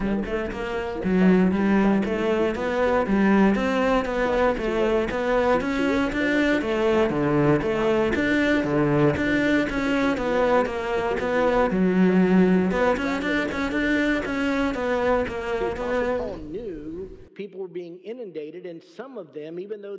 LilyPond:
\new Staff \with { instrumentName = "cello" } { \time 4/4 \tempo 4 = 118 g8 a8 ais4 fis4 g4 | a4 b4 g4 c'4 | b4 a4 b4 cis'4 | d'4 a4 d4 a4 |
d'4 d4 d'4 cis'4 | b4 ais4 b4 fis4~ | fis4 b8 cis'8 d'8 cis'8 d'4 | cis'4 b4 ais4 b4 | }